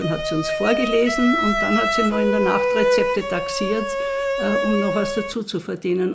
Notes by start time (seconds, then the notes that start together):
0.00 D#5
1.04 E5
2.11 B4
3.19 C#5